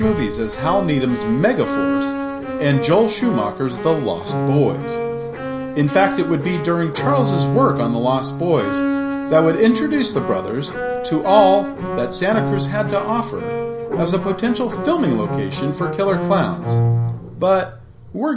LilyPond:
\new Staff \with { instrumentName = "double bass" } { \time 4/4 \tempo 4 = 112 gis4 c'4 gis4 cis'4~ | cis'8 c'8 ais8 gis8 fis4 gis4 | cis4 ais4 c'4 cis'4 | gis4 cis2. |
cis'2 a8 gis8 fis4 | b4 cis'4 fis4 cis4 | gis4 ais4 f8 fis8 gis8 fis8 | f8 cis8 fis8 dis8 f4 ais,4 | }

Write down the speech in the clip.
movies as Hal Needham's Megaforce and Joel Schumacher's The Lost Boys. In fact, it would be during Charles's work on The Lost Boys that would introduce the brothers to all that Santa Cruz had to offer as a potential filming location for Killer Klowns. But we're